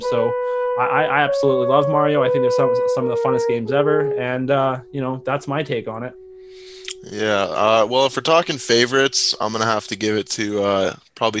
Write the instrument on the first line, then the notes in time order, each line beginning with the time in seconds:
horn
0.01 B4
1.24 C#5
2.14 B4
2.99 A#4
3.64 G#4
4.25 F#4